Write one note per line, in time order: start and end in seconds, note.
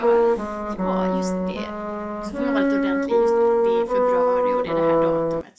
0.00 0.36 A#3
0.36 0.75 G#3
0.77 1.54 F#3
1.54 2.31 G#3
2.31 3.08 C#4
3.08 3.86 A#3
3.86 4.64 B3
4.65 5.41 E3